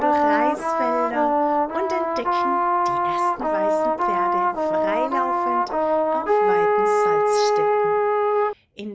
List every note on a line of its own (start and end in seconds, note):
0.00 0.57 D4
0.57 1.13 E4
1.13 1.68 D4
1.68 2.24 E4
2.24 3.38 F4
3.43 3.98 D#4
3.98 4.54 F4
4.54 5.10 D#4
5.10 5.68 F4
5.71 6.26 D#4
6.26 8.53 G#4